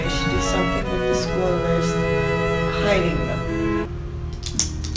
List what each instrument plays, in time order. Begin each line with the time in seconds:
0.00 cello A#3, viola C#4, violin C#5 F#5
0.43 violin E5
0.82 cello B3, viola F#4, violin B4 D#5
1.24 cello E3, viola G#4, violin E5
3.46 cello G#3, viola E4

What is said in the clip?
you should do something with the school nurse hiding them.